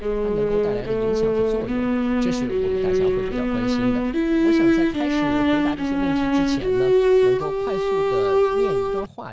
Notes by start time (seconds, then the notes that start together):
0.00 G#3
0.86 A3
1.67 B3
2.49 F#3
3.31 B3
4.14 E4
4.94 D4
5.78 C#4
6.61 F#4
7.39 G4